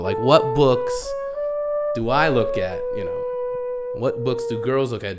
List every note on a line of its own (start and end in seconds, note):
0.02 0.67 A4
0.67 1.01 B4
1.01 1.34 C#5
1.34 2.01 D5
2.04 2.69 C#5
2.69 4.04 B4
4.06 4.73 A#4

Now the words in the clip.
Like, what books do I look at? You know, what books do girls look at?